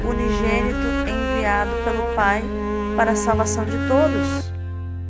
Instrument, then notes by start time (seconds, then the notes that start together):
cello
0.00 G#3
0.71 C#4
1.08 C4
1.46 A#3
2.21 G#3
3.68 C#4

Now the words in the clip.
unigênito enviado pelo Pai para a salvação de todos.